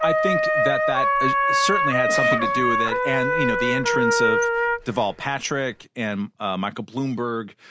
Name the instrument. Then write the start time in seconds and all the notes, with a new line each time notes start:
trumpet
0.00 D#5
0.94 C#5
1.91 D#5
2.38 C#5
2.89 B4
3.84 A#4